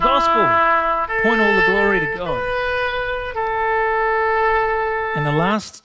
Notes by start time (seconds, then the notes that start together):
0.00 E4
1.08 A4
2.25 B4
3.34 A4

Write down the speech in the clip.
gospel. Point all the glory to God. And the last